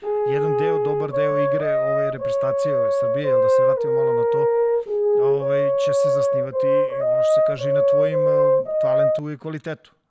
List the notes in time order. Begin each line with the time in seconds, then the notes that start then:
0.02 G#4
1.10 C#5
1.59 D#5
2.18 C#5
3.23 C5
3.76 A#4
4.86 G#4
5.38 C#5
6.51 C5
6.89 C#5
7.00 D#5
7.57 C#5
8.10 C5
8.65 D#5